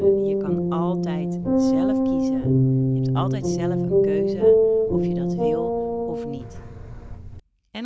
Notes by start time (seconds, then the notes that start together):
0.00 G3
0.46 F3
1.45 C4
2.44 C3
3.42 F3
3.89 G3
4.39 A3
4.90 F3
5.38 A#3